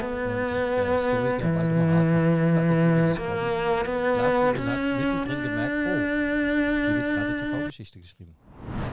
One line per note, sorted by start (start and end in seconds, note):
0.00 1.40 B3
1.42 3.16 E3
3.17 3.85 A#3
3.85 4.55 B3
4.57 5.26 C#4
5.26 7.70 D4